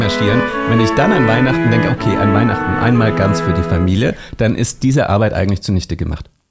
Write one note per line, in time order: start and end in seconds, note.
0.00 0.47 G#3
0.00 0.51 B3
0.00 0.74 B4
0.00 0.26 E5
0.26 0.50 D5
0.47 0.96 A3
0.47 0.74 C#4
0.47 0.99 C#5
0.74 0.98 E4
0.74 1.50 A4
0.98 1.47 D3
0.98 1.24 F#4
0.98 1.98 B4
1.24 1.48 B3
1.48 1.95 E3
1.48 1.71 E4
1.48 1.97 G#4
1.71 1.95 D4
1.95 2.45 A2
1.95 2.47 C#4
1.95 2.46 E4
1.95 2.93 A4
2.46 2.96 D#3
2.46 3.95 B3
2.46 2.95 F#4
2.93 3.95 E3
2.93 3.94 E4
2.93 3.91 G#4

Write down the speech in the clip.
marschieren. Wenn ich dann an Weihnachten denke, okay, an Weihnachten einmal ganz für die Familie, dann ist diese Arbeit eigentlich zunichte gemacht.